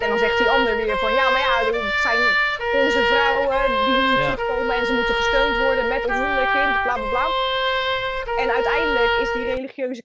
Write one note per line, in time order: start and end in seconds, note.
0.00 0.87 A#4
0.87 1.72 C5
1.72 2.59 D5
2.59 3.46 A#4
3.51 4.37 C5
4.37 6.08 A#4
6.08 6.94 G4
6.95 8.25 C5
8.26 9.57 A#4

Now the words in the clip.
En dan zegt die ander weer van, ja, maar ja, het zijn onze vrouwen die nu terugkomen en ze moeten gesteund worden met of zonder kind, bla bla bla. En uiteindelijk is die religieuze